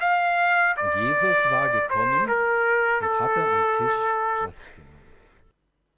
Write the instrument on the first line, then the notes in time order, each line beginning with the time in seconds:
trumpet
0.00 F5
0.76 D5
1.90 C5
2.27 A#4
3.01 A4